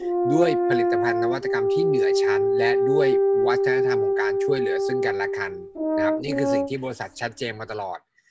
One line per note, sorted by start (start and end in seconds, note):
0.00 1.41 F4
1.41 5.73 G4
5.75 6.23 D#4
6.24 6.72 C#4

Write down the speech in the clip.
ด้วยผลิตภัณฑ์นวัตกรรมที่เหนือชั้น และด้วยวัฒนธรรมของการช่วยเหลือซึ่งกันและกันนะครับนี่คือสิ่งที่บริษัทชัดเจนมาตลอด